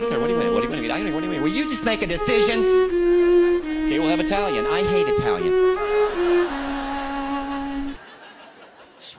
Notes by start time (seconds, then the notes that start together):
0.00 A#3
0.71 D#4
2.16 G#4
2.53 F#4
2.89 F4
3.62 D#4
4.32 G#4
5.39 F#4
5.75 G#4
6.15 F4
6.47 C#4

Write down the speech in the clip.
don't care. What do you want to eat? What do you want to eat? I don't care. What do you want to eat? Will you just make a decision? Okay, we'll have Italian. I hate Italian. Just